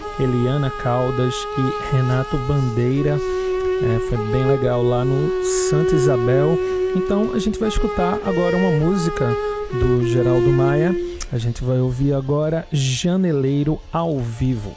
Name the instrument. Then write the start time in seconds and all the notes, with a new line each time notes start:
viola
0.00 G#4
2.96 F#4
4.13 G#4
4.70 F#4
7.63 G#4
8.24 A#4
8.81 G#4
9.70 F#4
9.99 F4